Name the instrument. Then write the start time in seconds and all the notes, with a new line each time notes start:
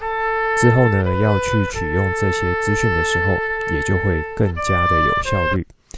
oboe
0.00 A4
1.05 B4
1.73 A4
4.55 D5
5.25 C5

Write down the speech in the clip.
之后呢，要去取用这些资讯的时候，也就会更加的有效率。